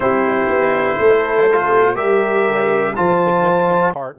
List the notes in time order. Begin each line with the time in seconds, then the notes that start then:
0.00 C4 E4 G4 C5
0.49 B3
0.98 A3 A4
1.52 F4
1.94 G3 G4 A#4 E5
2.95 F3 F4 C5 A5